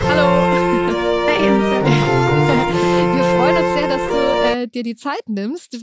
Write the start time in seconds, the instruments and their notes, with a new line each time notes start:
0.00 double bass F3, clarinet F4, flute A4, violin C5
0.89 double bass A#3, flute A#4, violin D5
1.36 double bass G3, clarinet G4
1.59 violin D#5
1.80 double bass D3, clarinet F4, violin F5
2.05 double bass C3, flute A4
2.26 double bass D3, flute A#4
2.52 double bass D#3
2.71 double bass F3, flute A4, violin C5
4.08 double bass A#3, flute A#4, violin D5